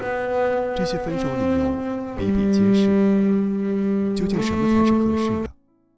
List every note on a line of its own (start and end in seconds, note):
0.00 1.08 B3
1.08 2.17 C4
2.17 4.35 G3
4.37 5.46 A3